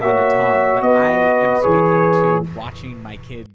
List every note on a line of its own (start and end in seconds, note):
0.00 0.81 A#3
0.00 1.62 F#4
0.00 0.83 C#5
0.00 0.81 E5
0.81 1.62 B3
0.81 2.46 B4
0.81 1.62 D#5
1.62 2.46 E3
1.62 2.43 G#4
1.62 2.43 C#5